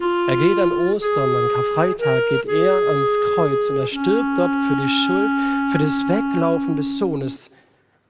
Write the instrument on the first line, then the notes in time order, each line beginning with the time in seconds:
clarinet
0.00 F4
0.99 G#4
1.98 A#4
2.45 G#4
3.91 C#4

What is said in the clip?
er geht an Ostern, an Karfreitag, geht er ans Kreuz und er stirbt dort für die Schuld, für das Weglaufen des Sohnes.